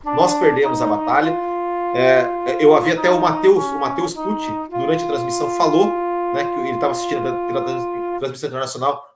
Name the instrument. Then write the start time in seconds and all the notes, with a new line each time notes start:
saxophone
0.03 D4
0.60 D#4
1.19 F4
2.94 D#4
3.51 C#4
4.12 D#4
4.67 F4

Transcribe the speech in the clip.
Nós perdemos a batalha. É, eu havia até o Matheus, o Matheus Pucci, durante a transmissão, falou, né, que ele estava assistindo pela, pela, transmissão internacional.